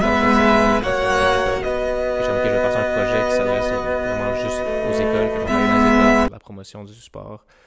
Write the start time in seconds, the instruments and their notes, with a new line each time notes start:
0.00 cello G#3, viola B3, violin B4 E5
0.82 cello A#3, viola F#4, violin C#5 F#5
1.62 cello B3, violin B4 D#5
4.65 cello A3
5.47 cello G#3, viola B3, violin E5